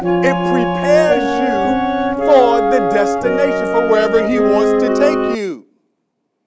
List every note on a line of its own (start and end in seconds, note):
0.00 1.06 F3
0.00 1.07 F4
0.00 2.16 C#5
0.00 1.07 G#5
1.06 1.60 A#3
1.06 4.31 C#4
1.06 2.15 F#5
1.64 2.13 C4
2.13 3.20 C#4
2.13 3.21 G#4
2.13 3.23 F5
3.21 4.29 F#3
3.21 4.28 A#4
3.21 5.35 D#5
4.31 5.35 G#3
4.31 5.35 C4
4.31 4.83 G#4
4.83 5.35 F#4